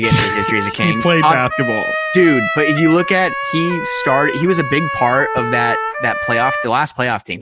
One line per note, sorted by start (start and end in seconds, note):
0.02 0.76 A4
0.77 1.50 C#5
1.50 2.23 D#5
2.23 2.58 E5
2.58 2.76 D#5
2.76 2.95 E5
2.97 3.69 C#5
3.69 4.43 B4
4.45 5.19 C#5
5.19 5.93 A4
5.93 6.65 D5